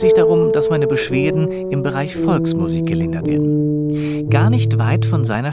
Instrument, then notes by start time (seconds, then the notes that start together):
tuba
0.00 A3
1.09 F#3
2.14 E3
3.22 D3
4.27 A2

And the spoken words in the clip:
sich darum, dass meine Beschwerden im Bereich Volksmusik gelindert werden. Gar nicht weit von seiner